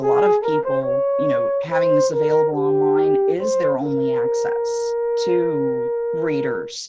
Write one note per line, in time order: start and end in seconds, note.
0.01 0.41 G#4
0.41 0.63 A#4
0.63 0.82 C5
0.82 1.67 C#5
1.69 2.12 C5
2.12 2.53 A#4
2.53 3.37 G4
3.38 3.80 C5
3.82 6.76 A#4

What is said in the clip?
lot of people you know having this available online is their only access to readers